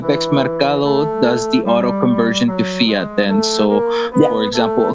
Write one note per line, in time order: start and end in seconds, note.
0.00 0.82 E3
0.83 1.64 A3
1.64 2.46 G3
2.46 2.86 F#3
2.86 3.27 G#3
3.27 3.68 A3
3.68 4.09 A#3
4.11 4.52 B3
4.52 4.93 A3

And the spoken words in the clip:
IBEX Mercado does the auto conversion to fiat then. So, yeah. for example,